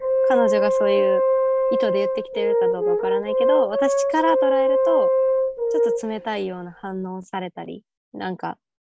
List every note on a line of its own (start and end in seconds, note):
0.00 2.33 C5
2.33 2.77 A#4
2.77 2.99 G#4
2.99 3.22 A#4
3.25 3.69 C5
3.69 4.16 C#5
4.16 5.55 C5
5.57 6.03 A#4